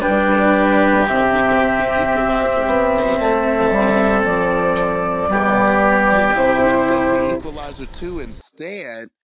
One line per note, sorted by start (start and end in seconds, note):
0.00 1.09 G3
0.00 1.05 D4
0.00 3.17 G4
0.00 1.05 B4
1.07 2.12 C3
1.07 5.29 C4
1.07 4.23 E5
2.12 2.65 C4
2.66 3.19 B3
3.20 3.70 A3
3.20 5.29 A4
3.70 4.23 G3
4.24 5.27 F3
4.24 6.35 D5
5.27 6.33 G3
5.27 6.33 B3
5.27 7.40 G4
6.33 7.40 C3
6.33 7.38 E4
6.33 7.41 C5